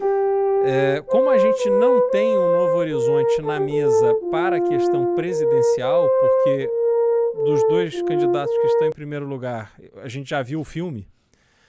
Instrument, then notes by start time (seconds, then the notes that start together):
horn
0.00 G4
1.07 C5
1.57 B4
2.08 C5
2.89 A#4
3.43 A4
3.55 G4
3.70 A4
4.21 F4
5.28 A#4
5.80 C5
6.60 A#4
7.34 A4
7.92 F4
8.41 A#4